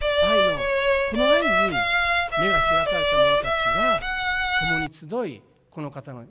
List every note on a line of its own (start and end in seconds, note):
0.01 0.56 D5
0.56 1.14 C#5
1.15 1.41 D5
1.41 1.70 E5
1.71 2.28 F5
2.31 2.86 E5
2.86 3.43 D5
3.43 4.00 E5
4.01 4.86 F#5